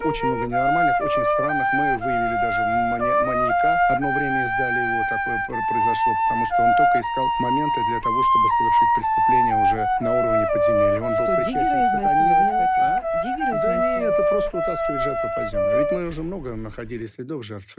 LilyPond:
\new Staff \with { instrumentName = "flute" } { \time 4/4 \tempo 4 = 120 ais'4 f''4 d''4 g''4 | f''2 d''8 dis''8 f''4 | g''2. a''4~ | a''4 f''4 ais''2 |
c'''4 ais''4 a''4 g''8 fis''8 | e''4 d''4 e''4 fis''4 | g''4 fis''4 e''8 fis''16 g''16 e''4 | d''4 e''2 d''4 | }